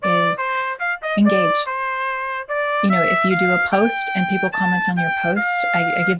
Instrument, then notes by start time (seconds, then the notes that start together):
trumpet
0.01 D5
0.37 C5
0.79 F5
1.01 D#5
1.24 D5
1.66 C5
2.48 D5
2.89 E5
3.30 F5
3.71 G5
4.52 A5
4.95 G5
5.35 F5